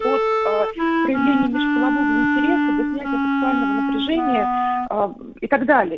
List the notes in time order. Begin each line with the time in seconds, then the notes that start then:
0.00 A4
0.75 E4
1.10 C#4
1.51 D4
3.00 C#4
4.13 B3